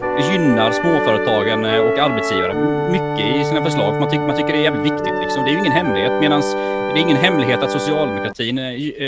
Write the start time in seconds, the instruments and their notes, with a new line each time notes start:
0.00 tuba B3, trombone D4, horn F#4, trumpet D5
0.42 horn G4
0.82 tuba F#3, horn A4
1.65 tuba A3, trombone C#4, trumpet E5
2.50 tuba D3, trombone D4, trumpet F#5
4.14 tuba D4
5.00 tuba F#3, trumpet A5
5.83 tuba G3, horn B4, trumpet G5